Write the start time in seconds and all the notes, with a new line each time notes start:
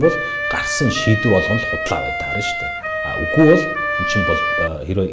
0.01 D5
0.94 D#5
1.87 F5
2.82 D#5
3.75 D5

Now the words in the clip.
бол гарсан шийдвэр болгоно л худлаа бай таарна шүү дээ. А үгүй бол эн чинь бол хэрвээ